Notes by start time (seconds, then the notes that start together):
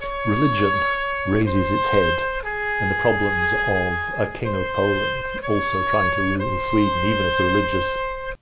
0.00 C#5
1.45 C5
2.43 G#4
4.44 C5
5.42 C#5
6.38 C5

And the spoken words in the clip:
religion raises its head, and the problems of a king of Poland also trying to rule Sweden, even if the religious